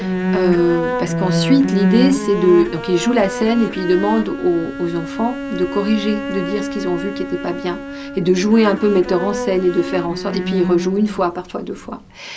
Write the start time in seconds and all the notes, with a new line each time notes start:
0.00 F#3
0.55 B3
1.06 E3
1.62 F#3
2.13 G#3
2.66 A#3
3.21 B3
3.46 C#4
3.74 D#4
4.25 C#4
8.51 D#4
8.77 C#4
9.04 B3
9.56 C#4
10.09 F#3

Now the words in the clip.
Euh, parce qu'ensuite, l'idée, c'est de... Donc, ils jouent la scène et puis ils demandent aux, aux enfants de corriger, de dire ce qu'ils ont vu qui n'était pas bien, et de jouer un peu metteur en scène et de faire en sorte... Et puis, ils rejouent une fois, parfois deux fois.